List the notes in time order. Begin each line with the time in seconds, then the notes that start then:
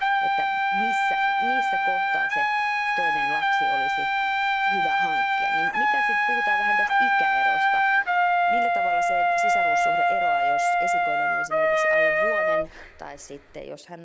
0.00 G5
2.30 G#5
3.41 G5
5.73 G#5
6.89 G5
8.06 F5
11.50 D#5